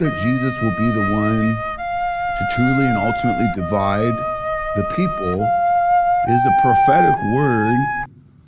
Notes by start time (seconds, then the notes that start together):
0.02 D#5
1.77 F5
3.57 D#5
5.37 F5
6.26 G5
7.15 G#5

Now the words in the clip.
that Jesus will be the one to truly and ultimately divide the people is a prophetic word,